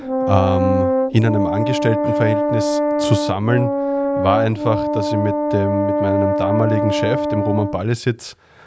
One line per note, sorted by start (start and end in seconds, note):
0.00 1.11 C4
1.16 3.38 D4
3.38 4.49 C#4
4.51 7.84 D4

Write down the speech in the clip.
ähm, in einem Angestelltenverhältnis zu sammeln, war einfach, dass ich mit, dem, mit meinem damaligen Chef, dem Roman Ballesitz,